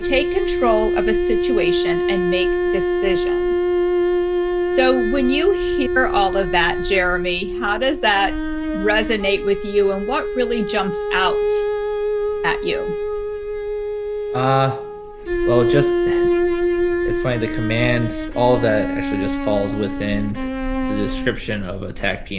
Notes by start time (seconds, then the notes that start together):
0.00 F4
8.14 D#4
9.18 G#4
15.25 F4
17.29 D#4
18.32 C#4
20.33 C4